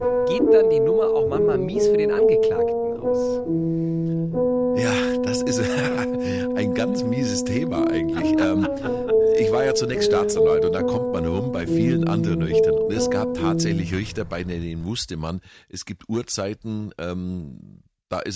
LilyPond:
\new Staff \with { instrumentName = "tuba" } { \time 4/4 \tempo 4 = 139 b4 a2 gis8 fis8 | gis4 a4 ais4 b4 | e2 b2~ | b1~ |
b2 e'4 dis'4 | cis'8 b8 a2 gis4 | a4 b2 e4~ | e4 a4 b4 e4 | }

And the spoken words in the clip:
geht dann die Nummer auch manchmal mies für den Angeklagten aus. Ja, das ist ein ganz mieses Thema eigentlich. Ähm, ich war ja zunächst Staatsanwalt und da kommt man rum bei vielen anderen Richtern. Und es gab tatsächlich Richter, bei denen wusste man, es gibt Uhrzeiten, ähm, da ist